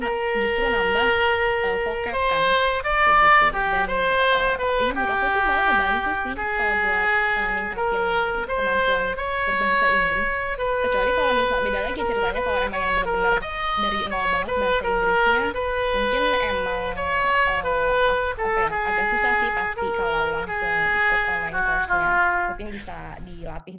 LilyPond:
\new Staff \with { instrumentName = "oboe" } { \time 4/4 \tempo 4 = 85 ais'2. c''4 | d''4 g'8 c''4 b'8 g'4~ | g'4 gis'2 ais'4 | c''4 cis''2 b'4~ |
b'4 ais'8 b'8 cis''8 ais'8 dis''4 | cis''8 b'8 ais'4 b'2 | cis''4 b'4 a'8 gis'4. | ais'4 gis'4. fis'8 f'4 | }